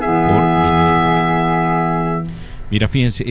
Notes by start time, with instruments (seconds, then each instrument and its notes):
0.00 tuba E3, clarinet B3, flute G#4, oboe E5